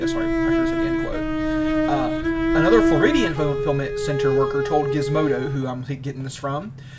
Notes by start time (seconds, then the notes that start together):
0.00 E4
1.12 D#4
2.23 E4
3.34 G#4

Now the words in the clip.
That's sorry, I should have said end quote. Uh, another Floridian fulfillment center worker told Gizmodo, who I'm getting this from,